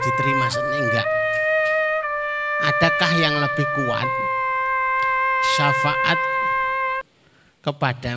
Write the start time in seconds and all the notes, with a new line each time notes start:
0.00 C5
0.53 D5
1.02 D#5
2.02 D5
4.02 C5